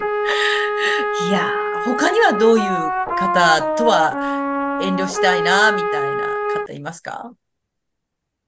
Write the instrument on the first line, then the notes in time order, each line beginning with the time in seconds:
trombone
0.00 G#4
2.55 F#4
3.09 F4
3.58 D#4
4.10 C#4
5.14 G#4